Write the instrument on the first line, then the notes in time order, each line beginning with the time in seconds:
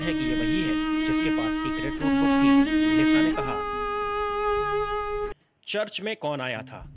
viola
0.00 D#4
2.00 C#4
2.66 D#4
3.33 G#4